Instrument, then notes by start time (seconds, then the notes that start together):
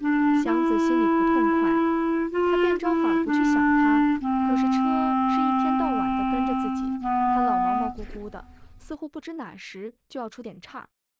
clarinet
0.00 D4
0.44 E4
2.31 F4
2.80 E4
3.25 D4
4.20 C4
7.00 B3